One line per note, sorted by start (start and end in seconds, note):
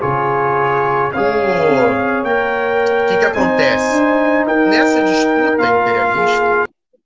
0.00 1.14 C#3
0.00 1.11 F4
0.00 1.11 G#4
0.00 1.12 C#5
1.12 1.68 C#4
1.12 2.27 G#4
1.12 3.35 C#5
1.12 2.23 F5
1.68 2.23 C4
2.23 3.34 A#3
2.23 3.35 A#4
2.23 3.34 G5
3.34 3.90 C4
3.34 5.57 D#4
3.34 4.46 C5
3.34 4.45 G#5
3.90 4.45 D4
4.46 5.57 D#4
4.46 6.13 A#4
4.46 5.58 G5
5.57 6.66 A#3
5.57 6.66 F4
5.57 6.66 F5
6.14 6.66 G#4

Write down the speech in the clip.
o... o que que acontece? Nessa disputa imperialista